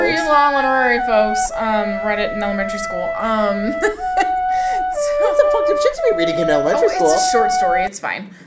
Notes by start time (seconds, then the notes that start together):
0.00 G#5
0.97 F#5
1.49 E5
3.96 F#5
4.94 D5
5.95 E5
6.92 F#5